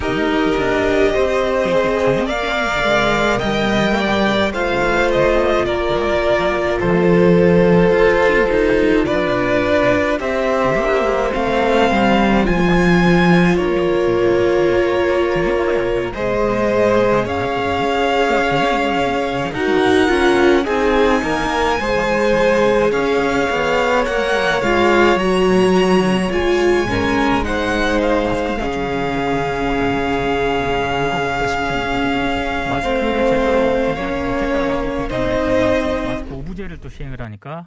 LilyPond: <<
  \new Staff \with { instrumentName = "violin" } { \time 4/4 \tempo 4 = 53 dis''2 f''4 g''4 | f''8 dis''8 d''4 c''2 | d''4 e''4 f''4 gis''4 | cis''2~ cis''16 dis''4 f''8.~ |
f''4~ f''16 fis''4 gis''4.~ gis''16~ | gis''16 f''4 fis''8 f''8 ais''4 gis''8.~ | gis''16 fis''8 f''2.~ f''16~ | f''2. dis''4 | }
  \new Staff \with { instrumentName = "violin" } { \time 4/4 ais'4 c''4 d''4 dis''8 d''8 | c''4 ais'4 a'2 | b'4 c''2. | ais'2~ ais'16 c''4 cis''8.~ |
cis''4~ cis''16 ais'4 gis'8 ais'8 c''8.~ | c''16 cis''2.~ cis''8 ais'16~ | ais'16 c''4 gis'2~ gis'8.~ | gis'4 c''4 cis''4 c''4 | }
  \new Staff \with { instrumentName = "viola" } { \time 4/4 g'4. gis'8 ais'2 | f'1~ | f'4 g'4 c'4 f'4~ | f'2~ f'16 gis'4.~ gis'16~ |
gis'4~ gis'16 fis'8 f'8 dis'4 gis'8.~ | gis'4~ gis'16 ais'8 f'8 fis'4 f'8 cis'16~ | cis'16 dis'4 cis'2~ cis'8.~ | cis'4 c'4 cis'4 dis'4 | }
  \new Staff \with { instrumentName = "cello" } { \time 4/4 dis'8 d'8 c'4 ais8 gis8 g4 | a4 ais4 f4 f'8 dis'8 | d'4 c'8 ais8 a8 g8 f4 | ais2~ ais16 gis4 cis'8.~ |
cis'4~ cis'16 dis'8 cis'8 c'8 ais8 gis8.~ | gis16 cis'8 b8 ais8 gis8 fis4 gis8.~ | gis4~ gis16 cis2~ cis8. | cis'4 a4 ais4 c'4 | }
>>